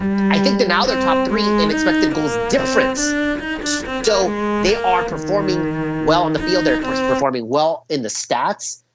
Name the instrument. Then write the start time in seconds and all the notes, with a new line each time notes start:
cello
0.00 G3
0.87 C4
1.29 G#3
1.71 D#4
2.11 A#3
2.55 C4
2.96 D4
3.39 D#4
3.62 D4
3.85 C4
4.04 A#3
4.25 G#3
4.69 A#3
5.10 D#3
6.39 D#4
6.82 C4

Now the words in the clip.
I think that now they're top three in expected goals difference. So they are performing well on the field. They're performing well in the stats.